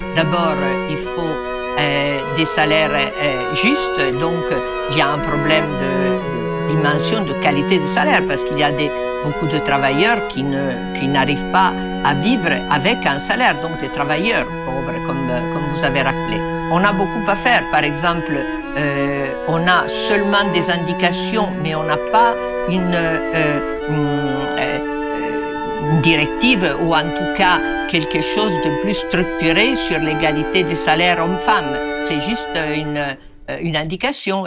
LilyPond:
<<
  \new Staff \with { instrumentName = "violin" } { \time 4/4 \tempo 4 = 58 cis''4 dis''4 e''4 fis''4 | dis''4 e''8 dis''8 cis''2 | dis''4 f''4 fis''2~ | fis''2 gis''2~ |
gis''2. a''4~ | a''4 d''4 e''4 fis''4 | a''2 fis''8 g''8 a''4 | g''2 fis''2 | }
  \new Staff \with { instrumentName = "violin" } { \time 4/4 ais'4 b'2 cis''4 | b'2. ais'4 | b'2 ais'2~ | ais'4 b'2.~ |
b'2 cis''2~ | cis''4 b'4 a'2~ | a'2. b'4~ | b'4 a'2. | }
  \new Staff \with { instrumentName = "viola" } { \time 4/4 fis'2 gis'4 fis'4~ | fis'4 e'8 fis'8 gis'4 fis'4~ | fis'4 gis'4 cis'2~ | cis'4 dis'4 e'2~ |
e'2. fis'4~ | fis'2 e'4 d'4~ | d'4 e'4 d'8 e'8 fis'4 | e'2 d'2 | }
  \new Staff \with { instrumentName = "cello" } { \time 4/4 fis4 b4 ais8 gis8 ais4 | b8 ais8 gis8 fis8 e4 fis4 | b4 gis4 fis2~ | fis4 b4 e2~ |
e4 e'8 dis'8 cis'8 b8 a8 gis8 | fis4 b4 cis'4 d'4~ | d'4 cis'4 d'4 dis'4 | e'4 cis'4 d'2 | }
>>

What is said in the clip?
D'abord, il faut des salaires justes, donc il y a un problème de, dimension, de qualité de salaire, parce qu'il y a des, beaucoup de travailleurs qui n'arrivent pas à vivre avec un salaire, donc des travailleurs pauvres, comme, comme vous avez rappelé. On a beaucoup à faire. Par exemple, euh, on a seulement des indications, mais on n'a pas une, euh, euh, directive ou en tout cas quelque chose de plus structuré sur l'égalité des salaires hommes-femmes. C'est juste une, une indication.